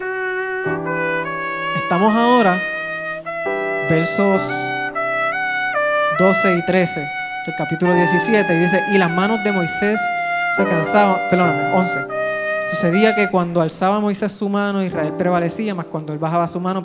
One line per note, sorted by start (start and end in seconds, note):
0.00 0.82 F#4
0.85 1.24 B4
1.24 2.07 C#5
2.07 3.22 D#5
3.25 4.48 E5
4.48 4.90 F#5
4.94 5.32 E5
5.32 5.73 F#5
5.73 6.15 D5
6.15 6.55 E5
6.55 7.80 F#5
7.84 8.25 A5
8.25 9.08 G#5
9.08 9.91 F#5
9.93 10.64 F5
10.64 10.85 D#5
10.85 12.09 F5
12.09 12.91 D#5
12.91 13.33 F5